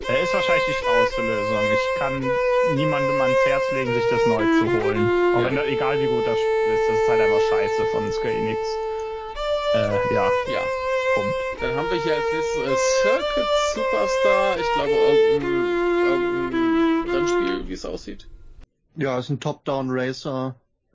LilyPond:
\new Staff \with { instrumentName = "violin" } { \time 4/4 \tempo 4 = 109 c''4. b'8 c''2 | b'4 c''2 ais'4 | e'8 f'16 g'16 f'4 a'2~ | a'1~ |
a'4 d''4 b'4 c''4~ | c''4 ais'2 c''4 | d''4 c''4. ais'8 a'4 | f'2 e'4 f'4 | }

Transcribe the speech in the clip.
Äh, ist wahrscheinlich die schlauste Lösung. Ich kann niemandem ans Herz legen, sich das neu zu holen. Auch Ja. wenn da, egal wie gut das Spiel ist, das ist halt einfach scheiße von Square Enix. Äh, ja, Ja. Punkt. Dann haben wir hier als nächstes äh, Circuit Superstar. Ich glaube, irgendein, irgendein Rennspiel, wie es aussieht. Ja, ist ein Top-Down-Racer.